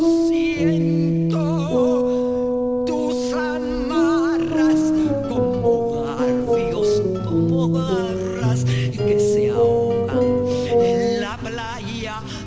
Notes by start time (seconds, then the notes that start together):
0.00 E4
0.56 E3
1.71 B3
3.92 E4
4.50 D#4
5.05 C#4
5.34 B3
5.62 A#3
6.17 B3
6.46 A#3
6.75 G#3
7.01 F#3
7.29 E3
7.87 F#3
8.41 B2
8.98 G#3
9.54 A#3
10.12 B3
10.68 A#3